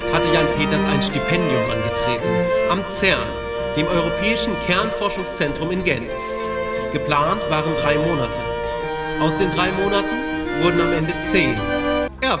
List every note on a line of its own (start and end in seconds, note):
0.00 0.54 A#3
0.00 0.56 F4
0.00 1.07 A#4
0.00 0.54 D5
0.54 1.09 G3
0.54 1.11 G4
0.54 1.09 D#5
1.10 1.63 A3
1.10 8.82 F4
1.10 1.90 C5
1.10 1.38 F5
1.39 1.67 D#5
1.63 2.18 A#3
1.63 2.20 D5
1.90 2.18 A#4
2.19 2.48 F3
2.19 2.45 A4
2.19 2.75 C5
2.45 2.76 A3
2.45 2.73 C5
2.75 6.04 A#3
2.75 6.06 A#4
2.75 6.05 D5
6.04 7.14 A3
6.04 7.14 C5
6.04 7.17 C5
7.14 8.80 A#3
7.14 11.27 A#4
7.14 8.81 D5
8.81 9.92 D#3
8.81 10.44 D#4
8.81 10.45 G5
9.92 10.47 D#4
10.44 11.02 D4
10.44 10.99 F4
10.44 11.00 F5
11.01 11.56 D#4
11.01 11.55 D#4
11.01 12.08 G5
11.27 11.54 C5
11.55 12.08 B3
11.55 12.08 D4
11.55 12.08 D5